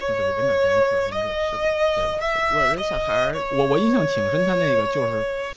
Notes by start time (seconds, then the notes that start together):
0.00 C#5
1.11 D#5
2.20 E5
2.77 D#5
3.33 C#5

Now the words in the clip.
那就是仁者见仁，智者见智了。是的，对吧是的？是的，我的小孩儿，我我印象挺深，他那个就是